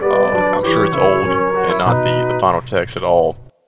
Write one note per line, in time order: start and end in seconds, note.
0.00 0.31 G3
0.00 0.31 B3
0.00 0.93 B4
0.00 0.62 D5
0.32 0.63 F#3
0.32 0.62 D4
0.62 0.92 E3
0.62 0.92 G4
0.62 1.84 C#5
0.92 1.22 C#3
0.92 1.23 E4
0.92 1.09 A#4
1.10 1.22 G#4
1.22 1.84 F#3
1.22 1.54 C#4
1.22 1.84 A#4
1.54 1.69 F#4
1.69 1.84 E4
1.84 2.46 B2
1.84 2.45 D#4
1.84 2.50 F#4
1.84 2.45 B4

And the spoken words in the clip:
Uh, I'm sure it's old and not the the final text at all.